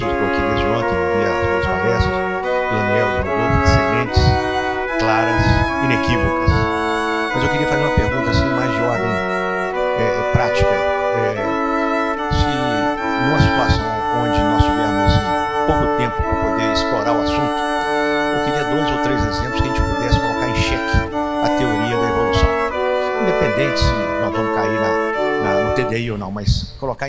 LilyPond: <<
  \new Staff \with { instrumentName = "violin" } { \time 4/4 \tempo 4 = 74 cis''2. dis''4 | e''4 fis''4 gis''2 | fis''2 e''2 | d''2 e''4 fis''4 |
g''4 fis''2. | e''4 fis''2. | a''4. g''8 fis''4. e''8 | d''2 cis''4 d''4 | }
  \new Staff \with { instrumentName = "trumpet" } { \time 4/4 gis'4 ais'2 b'4 | cis''4 b'2 cis''4~ | cis''4 b'2 ais'4 | b'2 a'2~ |
a'1~ | a'1~ | a'2~ a'8 b'8 cis''4 | b'2 a'2 | }
  \new Staff \with { instrumentName = "saxophone" } { \time 4/4 f'2 fis'2 | gis'4 fis'4 e'2~ | e'4 dis'4 e'4 fis'4~ | fis'4 g'4 e'4 d'4 |
e'4 d'2. | e'4 d'2. | e'8 d'8 e'4 d'4 cis'4 | fis'4 e'2 fis'4 | }
  \new Staff \with { instrumentName = "bassoon" } { \time 4/4 cis'4 ais4 fis4 b4 | cis'4 dis'4 e'8 dis'8 cis'8 b8 | a4 b4 cis'4 fis4 | b2 cis'4 d'4 |
cis'4 d'2 d4 | cis'4 d'4 d4 d'4 | cis'2 d'4 ais4 | b8 a8 gis4 a4 d4 | }
>>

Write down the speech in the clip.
Eu estou aqui desde ontem, vi as duas palestras, do Daniel e do Rodolfo, excelentes, claras, inequívocas. Mas eu queria fazer uma pergunta assim, mais de ordem é, é, prática. É, se numa situação onde nós tivermos assim pouco tempo para poder explorar o assunto, eu queria dois ou três exemplos que a gente pudesse colocar em xeque a teoria da evolução. Independente se nós vamos cair na na, no TDI ou não, mas colocar